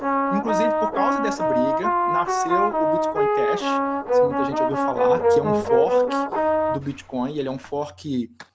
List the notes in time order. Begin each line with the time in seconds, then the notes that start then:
0.00 C#4
0.47 D#4
0.94 C#4
1.38 D#4
1.83 F4
2.26 F#4
2.49 F4
2.71 D#4
3.15 G#4
3.60 C#4
4.08 B3
4.30 C#4
4.51 D#4
4.72 C#4
4.97 B3
5.20 A#3
5.42 G#3
5.65 A#3
5.86 B3
6.07 C#4
6.35 D#4